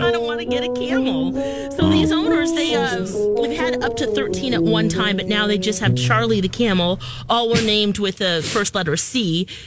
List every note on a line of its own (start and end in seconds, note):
0.00 0.45 A#3
0.47 0.89 B3
0.89 1.33 C4
1.34 1.77 C#4
1.77 2.22 D#4
2.24 2.69 E4
2.69 2.89 A#3
2.89 3.12 F#3
3.13 3.34 G#3
3.34 3.57 A#3
3.59 3.81 B3
3.82 4.04 A#3
4.04 4.26 G#3
4.28 4.50 F#3
4.51 4.93 E3
4.93 5.82 F#3
5.84 6.29 B2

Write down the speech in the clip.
kind of want to get a camel. So these owners, they uh, we've had up to thirteen at one time, but now they just have Charlie the camel. All were named with the first letter C.